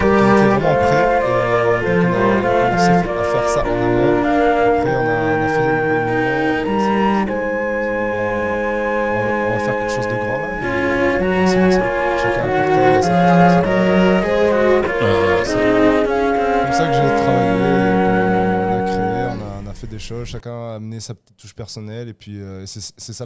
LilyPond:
<<
  \new Staff \with { instrumentName = "flute" } { \time 4/4 \tempo 4 = 99 d''4 f''4 d''4 c''4 | f''4 d''4 ais'4 f''4 | g''2. ais''4 | gis''1~ |
gis''2~ gis''8 ais''8 gis''4~ | gis''8 fis''4 f''4 dis''4.~ | dis''8 cis''4 dis''4 f''4.~ | f''4 fis''2. | }
  \new Staff \with { instrumentName = "horn" } { \time 4/4 ais'4 c''4. ais'8 a'8 ais'8 | c''8 a'8 ais'4 f'4 ais'4~ | ais'1 | c''1~ |
c''4. cis''2~ cis''8~ | cis''4 c''8 cis''2 c''8~ | c''8 ais'4 gis'2 ais'8~ | ais'1 | }
  \new Staff \with { instrumentName = "cello" } { \time 4/4 g'4 f'2.~ | f'2 d'2 | dis'1~ | dis'1~ |
dis'4. f'4 fis'4 f'8~ | f'8 fis'4 gis'4 ais'4 gis'8 | fis'8 f'4 dis'4 cis'4.~ | cis'1 | }
  \new Staff \with { instrumentName = "cello" } { \time 4/4 g4 a4 ais4 f8 g8 | a8 f8 ais4 ais,4 ais4 | dis2 dis'4 g4 | gis1~ |
gis4. cis'4 fis4 ais8~ | ais8 dis4 f4 fis4 gis8~ | gis8 ais4 c'4 cis'8 c'8 ais8 | gis8 fis2.~ fis8 | }
>>